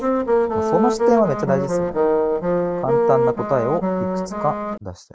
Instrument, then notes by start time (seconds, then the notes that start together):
bassoon
0.00 C4
0.26 A#3
0.48 A3
0.98 A#3
1.21 G#3
1.45 F#3
1.67 F3
1.93 D#3
2.41 F3
2.85 A#3
3.36 G#3
3.80 F#3
4.29 G#3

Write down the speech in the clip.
まあ、その視点はめっちゃ大事ですよね。簡単な答えをいくつか出して。